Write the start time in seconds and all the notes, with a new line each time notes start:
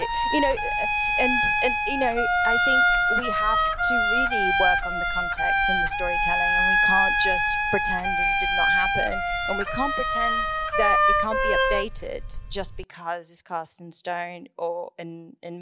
0.00 A#5
0.56 G#5
2.16 F5
3.22 D#5
3.77 F5
4.30 G5
4.81 F5
5.37 G5
5.90 G#5
8.03 G5
9.10 F5
9.66 D#5
10.71 D5
11.30 C5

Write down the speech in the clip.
you know, and and you know, I think we have to really work on the context and the storytelling, and we can't just pretend that it did not happen, and we can't pretend that it can't be updated just because it's cast in stone or in in